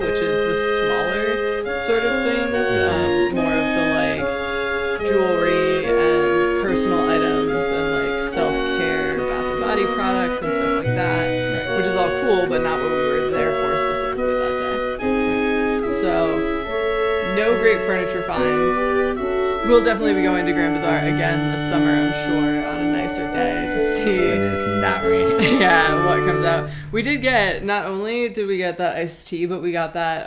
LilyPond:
<<
  \new Staff \with { instrumentName = "oboe" } { \time 4/4 \tempo 4 = 72 dis''2 f''4 fis''8 ais''8 | gis''4 f''4 dis''4 cis''4 | dis''4 f''4 fis''4 dis''4~ | dis''8 e''8 fis''2 dis''4 |
e''4 dis''4 gis''4 e''4~ | e''2 d''4 e''4 | fis''1~ | fis''4 e''4. d''4. | }
  \new Staff \with { instrumentName = "clarinet" } { \time 4/4 c''2 cis''2 | dis''4 cis''4 c''4 ais'4 | gis'2 fis'2 | b'8 ais'8 b'4 cis''4 b'4 |
cis''4 b'4 gis'2 | cis''2 b'4 a'4~ | a'1 | b'2 a'2 | }
  \new Staff \with { instrumentName = "viola" } { \time 4/4 gis'2. fis'8 f'8 | dis'4 gis'4. fis'8 f'4 | dis'4 cis'2 b8 ais8 | b8 cis'8 dis'4 fis'2~ |
fis'2 dis'4 e'4 | a'2 fis'8 g'8 fis'8 e'8 | d'1~ | d'2 cis'4 fis'4 | }
  \new Staff \with { instrumentName = "tuba" } { \time 4/4 gis2 cis'8 c'8 ais4 | c'4 cis'4 gis4 ais4 | c'4 cis'4 ais4 b4~ | b4 b,4 ais4 b4 |
ais4 b4 c'4 cis'4 | a4 fis4 b4 cis'4 | d'4 d4 d'4. cis'8 | b8 a8 g4 a4 d4 | }
>>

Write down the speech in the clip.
which is the smaller sort of things, um, more of the like jewelry and personal items and like self-care bath and body products and stuff like that Right. which is all cool but not what we were there for specifically that day Right. so no great furniture finds we'll definitely be going to grand bazaar again this summer i'm sure on a nicer day to see When it's not raining. yeah, what comes out. We did get not only did we get that iced tea, but we got that